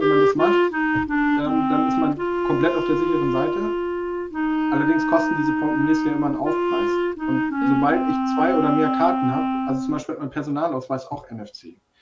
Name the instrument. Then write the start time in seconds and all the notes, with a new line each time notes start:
clarinet
0.00 G4
0.36 F4
0.70 D#4
1.06 D4
1.43 C4
2.16 F4
4.31 D#4
6.43 F4
7.16 D#4
7.50 C#4
7.85 C4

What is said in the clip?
Wenn man das macht, ähm, dann ist man komplett auf der sicheren Seite. Allerdings kosten diese Portemonnaies ja immer einen Aufpreis. Und mhm. sobald ich zwei oder mehr Karten habe, also zum Beispiel hat mein Personalausweis auch NFC.